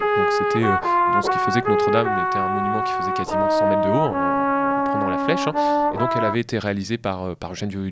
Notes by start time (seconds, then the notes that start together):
0.00 G#4
0.62 F#4
0.83 F4
1.26 F#4
1.65 G#4
2.03 F#4
3.30 D#4
4.10 C#4
5.53 D4
5.97 E4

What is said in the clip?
Donc c'était euh, donc ce qui faisait que Notre-Dame était un monument qui faisait quasiment 100 mètres de haut en, prenant la flèche. Hein. Et donc elle avait été réalisée par, euh, par Eugène